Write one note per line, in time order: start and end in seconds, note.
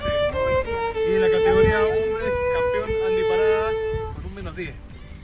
0.00 0.32 D5
0.32 0.64 C5
0.65 0.94 A#4
0.94 2.20 A4
2.20 2.83 B4
2.85 4.12 A4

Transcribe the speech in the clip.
sí. Muy bien. Y en la categoría hombres, campeón Andy Parada con un menos 10.